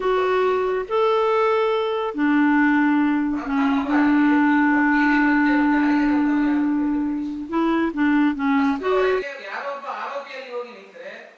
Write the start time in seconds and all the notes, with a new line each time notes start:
0.00 F#4
0.88 A4
2.14 D4
3.44 C#4
3.85 D4
7.49 E4
7.93 D4
8.35 C#4
8.80 F#4